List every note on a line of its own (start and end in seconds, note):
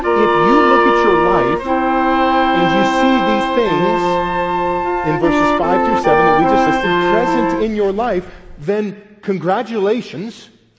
0.00 1.61 A#3
0.00 1.60 F4
0.00 1.58 D5
0.00 1.64 A#5
1.58 3.61 C4
1.58 5.18 C5
1.58 3.63 G5
1.64 3.62 E4
3.62 4.82 F3
3.62 6.38 F4
3.62 5.20 A5
4.82 5.21 F4
5.20 5.61 D4
5.20 5.61 D5
5.20 5.60 A#5
5.61 6.02 C4
5.61 6.01 A4
5.61 6.03 A5
6.02 6.41 A#3
6.02 6.42 D5
6.02 6.82 G5
6.38 6.81 C4
6.38 6.78 E4
6.38 7.64 C5
6.82 7.62 F3
6.82 7.22 F4
6.82 7.62 A5
7.23 7.63 E4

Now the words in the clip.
If you look at your life and you see these things in verses 5 through 7 that we just listed present in your life, then congratulations,